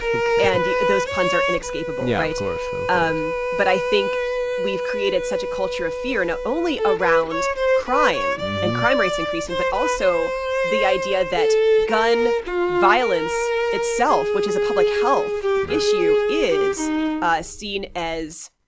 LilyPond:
\new Staff \with { instrumentName = "violin" } { \time 4/4 \tempo 4 = 111 ais'4 b'4 cis''4 b'4~ | b'1~ | b'1~ | b'8 a'8 b'8 cis''8 c''8 b'8 cis''8 d''8~ |
d''4. c''8 b'8 c''4.~ | c''4 a'4 ais'4 f'4 | ais'2 gis'2~ | gis'8 g'8 gis'4. g'8 dis'4 | }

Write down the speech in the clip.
okay. and you, those puns are inescapable, yeah, right? of course. Of course. Um, but I think we've created such a culture of fear, not only around crime Mm-hmm. and crime rates increasing, but also the idea that gun violence itself, which is a public health issue, is uh, seen as